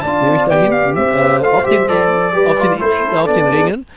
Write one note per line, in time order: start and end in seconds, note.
0.00 0.25 D4
0.00 0.95 D5
0.00 0.46 A5
0.06 0.50 F4
0.25 0.48 C4
0.49 0.95 B3
0.49 1.42 G4
0.49 0.71 G5
0.71 0.94 F5
0.95 1.17 C4
0.95 2.33 C5
0.95 1.41 E5
1.17 1.38 B3
1.38 1.62 A3
1.38 1.63 F4
1.38 1.65 F5
1.63 1.88 G3
1.63 1.86 G4
1.63 1.88 E5
1.87 2.33 F3
1.87 2.32 A4
1.87 2.79 D5
2.32 2.79 G3
2.32 2.55 G4
2.32 2.80 B4
2.58 2.79 F4
2.79 3.27 A3
2.79 3.24 E4
2.79 3.47 A4
2.79 3.25 C5
3.24 3.71 B3
3.24 3.70 D4
3.24 3.71 D5
3.47 3.71 G#4